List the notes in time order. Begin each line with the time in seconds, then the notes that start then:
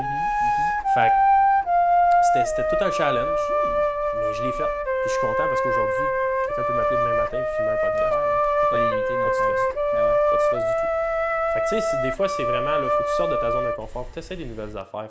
0.00 G#5
0.83 G5
1.64 F5
2.44 D#5
2.82 D5
4.85 C5
6.47 D5
7.30 D#5
8.10 D5
8.91 C5
9.75 D5
10.53 E5
12.18 D5